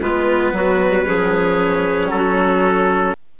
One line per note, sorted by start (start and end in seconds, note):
0.00 0.52 G#3
0.00 1.05 B3
0.00 0.53 F4
0.00 2.10 B4
0.52 1.05 F#3
0.52 1.05 F#4
1.05 2.11 F3
1.05 3.14 C#4
1.05 2.11 G#4
2.10 3.14 F#3
2.10 3.14 F#4
2.10 3.14 A4